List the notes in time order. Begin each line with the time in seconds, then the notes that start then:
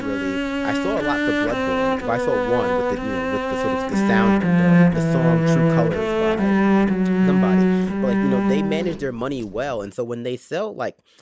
0.00 C#4
1.00 D4
1.50 C4
2.00 B3
2.96 C4
3.92 G3
4.43 F3
4.93 E3
5.94 A3
6.38 G3
6.89 F#3
7.89 G3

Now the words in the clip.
Really, I saw a lot for Bloodborne, but I saw one with the you know with the sort of the sound and the the song True Colors by somebody. But like you know, they manage their money well, and so when they sell like